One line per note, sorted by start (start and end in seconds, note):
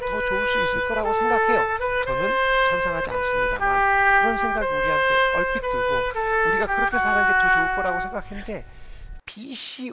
0.00 1.03 B4
1.03 1.79 A4
1.79 2.05 B4
2.05 3.08 C5
3.10 3.59 B4
3.59 4.60 G4
4.60 5.62 C5
5.62 6.13 B4
6.14 6.65 A4
6.67 6.90 G4
6.90 8.19 F#4